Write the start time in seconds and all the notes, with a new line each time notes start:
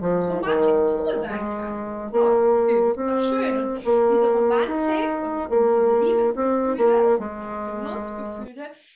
0.00 F3
0.44 D#3
1.28 G#3
2.11 A#3
2.95 C4
3.84 A#3
4.66 D#4
5.49 A#3
6.35 C4
6.77 A#3
7.19 G#3